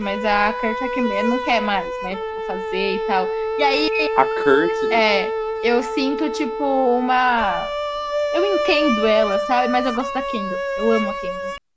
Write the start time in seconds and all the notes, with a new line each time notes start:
0.00 B4
2.12 A4
7.36 D5
10.00 C#5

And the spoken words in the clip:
mas a Courtney não quer mais, né? Tipo, fazer e tal. E aí, A Kurt? é... Eu sinto, tipo, uma... Eu entendo ela, sabe? Mas eu gosto da Kendall. Eu amo a Kendall.